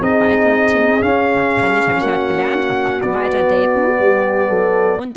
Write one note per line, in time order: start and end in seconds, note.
0.00 1.00 C4
0.00 1.01 D#4
0.00 2.00 G#4
0.00 1.02 D#5
1.00 2.00 C#4
1.00 3.01 C#4
1.00 2.01 F5
2.00 3.01 A#3
2.00 4.00 F#4
2.00 3.01 F#5
3.01 5.00 B3
3.01 3.99 B3
3.01 5.00 D5
3.99 4.49 G3
3.99 4.49 G4
4.49 4.99 F#3
4.49 4.99 A4